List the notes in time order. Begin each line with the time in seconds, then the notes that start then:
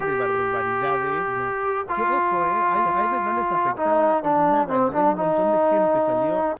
0.00 G4
1.88 F4
3.76 D#4
4.23 D4
4.68 C4
4.92 D4
5.16 D#4